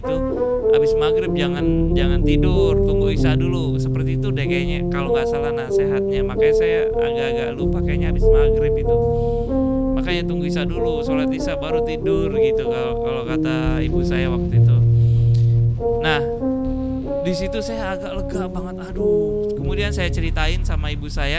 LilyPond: \new Staff \with { instrumentName = "tuba" } { \time 4/4 \tempo 4 = 95 c'8 b8 a4 f8 e8 f8 d8 | g4 c2 f4 | ais4 g4 a4 ais4 | f4 a4 ais4 c'4 |
f4 ais8 c'8 cis'8 ais8 g8 a8 | ais4 dis4 f4 ais,4~ | ais,4 ais4 c'4 cis'4~ | cis'4 fis4 gis4 cis4 | }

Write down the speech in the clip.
itu abis maghrib jangan jangan tidur tunggu isya dulu. Seperti itu deh kayaknya kalau nggak salah nasihatnya makanya saya agak-agak lupa kayaknya abis maghrib itu. Makanya tunggu isya dulu sholat isya baru tidur gitu kalau kalau kata ibu saya waktu itu. Nah di situ saya agak lega banget aduh. Kemudian saya ceritain sama ibu saya